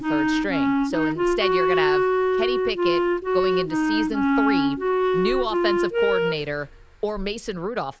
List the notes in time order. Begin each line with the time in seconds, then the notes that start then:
0.00 D#4
0.46 C#4
0.90 D#4
1.15 F4
1.37 F#4
2.74 F4
3.21 F#4
3.66 D#4
4.09 C#4
4.77 F#4
5.50 F4
5.90 A#4